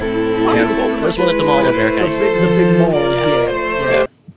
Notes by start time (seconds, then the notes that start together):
0.00 A2 C4 E4 A4
0.59 A3
1.15 G#3 E4 B4
1.71 A3 C5
2.03 A4
2.30 F3 F4
2.91 A#3 A#4 D5
3.45 A3 C5
3.80 G4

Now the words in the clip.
think probably Handful. feel like There's one at the Mall of America, The big, the big malls. Yeah. Yeah, yeah. Yeah.